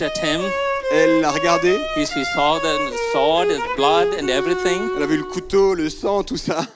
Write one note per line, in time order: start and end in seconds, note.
0.00 0.39 D#5
0.39 0.82 C#5
0.82 1.24 C5
1.28 1.65 C#5
1.65 2.07 D#5
2.10 2.52 F5
2.53 2.91 C#5
2.91 3.33 A#4
3.36 3.57 G#4
3.57 3.66 A#4
3.66 3.77 B4
3.78 4.20 G#4
4.21 5.48 F#4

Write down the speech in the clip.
at him. Elle l'a regardé, He, she saw the sword, his blood, and everything. elle avait le couteau, le sang, tout ça.